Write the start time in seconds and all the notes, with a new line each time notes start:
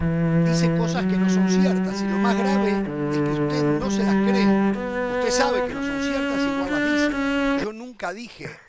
0.00 E3
0.94 F#3
1.90 G3
2.86 D3
3.81 G3
4.74 B3
5.72 C#4
6.68 D4
7.11 C#4